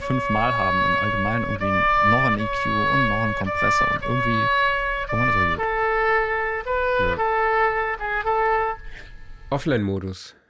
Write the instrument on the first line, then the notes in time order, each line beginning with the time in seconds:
oboe
0.00 C#5
1.59 D5
2.38 C#5
3.45 D5
4.01 C#5
5.08 D5
5.57 A4
6.65 B4
7.17 A4
7.99 G#4
8.24 A4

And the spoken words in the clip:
fünfmal haben und allgemein irgendwie noch ein EQ und noch ein Kompressor und irgendwie, irgendwann ist auch gut. Ja. Offline-Modus.